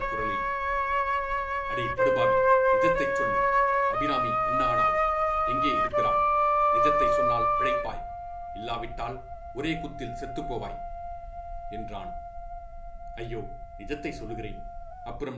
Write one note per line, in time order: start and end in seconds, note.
0.00 1.97 C#5
1.97 2.95 C5
2.95 3.93 C#5
3.93 5.90 D#5
5.92 7.85 D5
7.85 15.22 F5